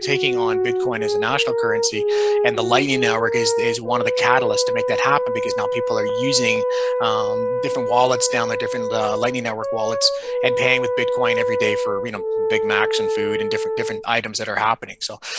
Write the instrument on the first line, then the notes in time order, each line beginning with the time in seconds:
horn
0.00 F#4
0.95 G#4
1.29 A#4
1.92 G#4
2.53 F#4
2.89 G#4
3.15 A#4
3.84 B4
9.57 C#5
10.22 B4
12.15 A4